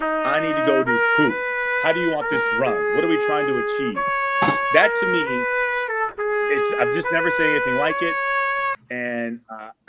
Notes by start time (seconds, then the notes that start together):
0.00 D#4
0.85 A#4
1.29 B4
2.20 A#4
2.65 G#4
3.95 C#5
4.82 A#4
5.26 B4
5.88 A4
6.18 G#4
7.03 B4
7.88 C#5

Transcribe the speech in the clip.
I need to go to who? How do you want this run? What are we trying to achieve? That to me it's I've just never seen anything like it, and uh,